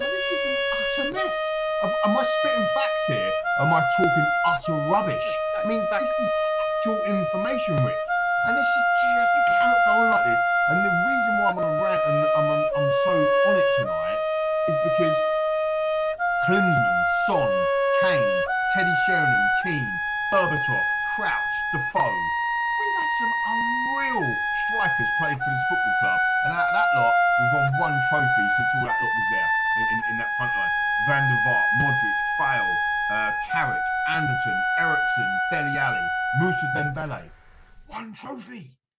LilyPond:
\new Staff \with { instrumentName = "clarinet" } { \time 4/4 \tempo 4 = 52 cis''4 dis''2 f''4 | dis''2. f''4~ | f''2 dis''4 cis''4 | dis''2 f''4 cis''4 |
fis''4 gis''2 ais''4~ | ais''4 gis''4 fis''4 f''4 | fis''4 a''4 gis''2~ | gis''4 fis''2. | }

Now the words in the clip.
Are. This is an utter mess. Am I spitting facts here? Am I talking utter rubbish? I mean, facts. this is factual information, Rick. And this is just you cannot go on like this. And the reason why I'm on a rant and I'm on, I'm so on it tonight is because Klinsmann, Son, Kane, Teddy Sheringham, Keane, Berbatov, Crouch, Defoe. We've had some unreal strikers play for this football club. And out of that lot, we've won one trophy since all that lot was there in, in, in that front line. Van der Vaart, Modric, Bale, uh, Carrick, Anderton, Eriksen, Dele Alli, Moussa Dembele. One trophy.